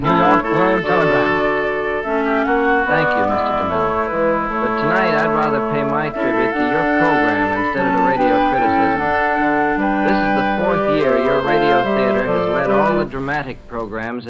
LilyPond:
<<
  \new Staff \with { instrumentName = "flute" } { \time 4/4 \tempo 4 = 147 a'8 b'8 cis''4 d''2~ | d''4 e''4 fis''4 d''4~ | d''4 cis''4 b'4 cis''4~ | cis''2. e''4 |
fis''2 a''8 b''8 a''4 | g''2 fis''2 | g''2 d''4 e''4 | f''4 e''4 d''2 | }
  \new Staff \with { instrumentName = "oboe" } { \time 4/4 e'4 a'2.~ | a'4. g'8 fis'2 | e'1~ | e'2. a'4~ |
a'1 | b'4 a'2. | b'2. c''4~ | c''2. b'4 | }
  \new Staff \with { instrumentName = "clarinet" } { \time 4/4 cis'8 d'8 e'4 fis'2~ | fis'4 cis'2 b4~ | b4 a4 gis4 a4~ | a2. e'4 |
d'2. cis'4 | d'4 e'4 d'2~ | d'2 g'2 | f'4 g'4 a'4 g'8 f'8 | }
  \new Staff \with { instrumentName = "bassoon" } { \time 4/4 a,4 a4 d2~ | d4 a4 ais4 b4 | gis4 a4 e4 a4~ | a2. cis'8 a8 |
d'2. fis4 | b4 cis'4 d'4 d4 | g2. c'8 b8 | a4 g4 f4 g4 | }
>>